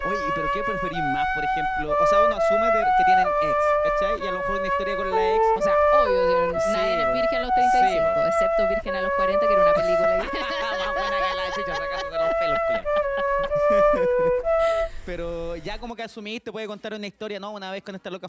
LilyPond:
\new Staff \with { instrumentName = "flute" } { \time 4/4 \tempo 4 = 129 cis''2 fis''2 | d''4 e''4 fis''4 d''4~ | d''4 cis''2 a'4 | d''4 b'4 e''2 |
fis''4 e''2 cis''4 | d''4 e''4 cis''2~ | cis''2 e''4. d''8 | cis''4 d''4 b'4 e''4 | }